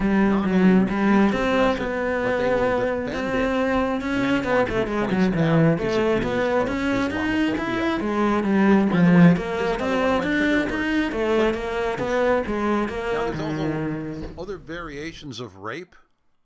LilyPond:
\new Staff \with { instrumentName = "cello" } { \time 4/4 \tempo 4 = 135 g4 fis4 g4 c'4 | b2. c'4~ | c'4 cis'4 b8 a8 gis8 fis8 | e4 a4 b4 cis'4 |
dis'4 e'4 gis4 g4 | f4 ais4 c'4 d'4 | dis'4 a4 ais4 b4 | gis4 ais4 dis2 | }